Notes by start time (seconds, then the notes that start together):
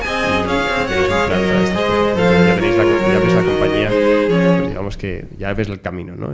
0.00 C4 G#4 D#5 G#5
0.45 C#4 C#5 F5
0.69 C4
0.86 F#4 F#5
0.94 A#3
1.08 G#3 G#4 F5
1.30 F#3 A#4 D#5
1.73 G#3 G#4 C5
2.15 F3 A4 F5
2.58 A#3 F4 A#4 C#5
2.79 G#3
2.99 F#3 F#4
3.22 F3
3.45 D#3 D#5
3.85 G#3 D#4 G#4 C5
4.27 F3 C#4 C#5